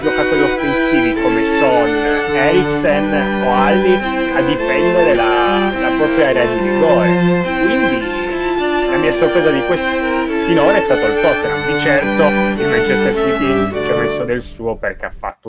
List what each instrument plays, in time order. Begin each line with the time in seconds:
0.00 cello D#4, viola F#4, violin B4 F#5
0.55 cello E4, viola E4, violin G5
1.14 cello C#4, violin A4 A5
1.70 viola D4, cello D4, violin F#5
2.27 cello D3
2.87 cello G3, violin B4 G5
4.00 cello C4, viola E4, violin C5
4.29 cello B3
4.57 cello A3, viola F4, violin A5
5.13 cello A#3, violin D5 G5
5.46 cello G3
5.70 cello C4, viola E4, violin C5
6.02 cello A#3
6.29 cello A3, viola F4, violin A5
6.59 cello G3
6.87 cello F3
7.43 cello C4, viola E4, violin G5
8.00 cello F4, viola F4, violin A5
8.31 cello E4
8.58 cello D4, violin D5
8.86 cello C4
9.15 cello A#3, violin G5
9.71 cello C4, viola E4, violin C5
10.01 violin A#4
10.27 cello C#4, violin A4 A5
10.86 cello D4, viola D4, violin F#5
11.16 violin G5
11.42 cello D3, violin F#5
11.99 cello G3, violin B4 G5
12.56 cello A3, violin A4 F#5
12.85 cello G3
13.12 cello A3, viola C#4, violin E5
13.41 cello G2, violin G4
13.70 cello D3, viola A3, violin F#4 D5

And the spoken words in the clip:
giocatori offensivi come Son, Eriksen o Alli a difendere la, la propria area di rigore. Quindi la mia sorpresa di quest- finora è stato il Tottenham. Di certo il Manchester City ci ha messo del suo perché ha fatto